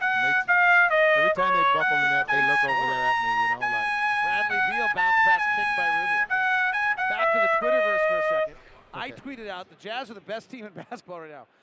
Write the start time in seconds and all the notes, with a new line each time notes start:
0.00 F#5
0.47 F5
0.90 D#5
1.36 C#5
1.80 F#5
2.27 G#5
2.67 A#5
3.60 G#5
4.50 F#5
4.71 G#5
4.96 A5
5.38 G#5
6.29 F#5
6.72 G#5
6.97 F#5
7.18 E5
7.61 D#5